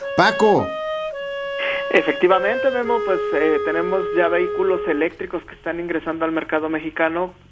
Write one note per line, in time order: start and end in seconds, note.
0.00 0.56 C#5
0.56 1.12 D#5
1.12 2.25 C#5
2.26 2.82 C5
2.82 5.09 G#4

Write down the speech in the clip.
Paco. Efectivamente, Memo, pues eh, tenemos ya vehículos eléctricos que están ingresando al mercado mexicano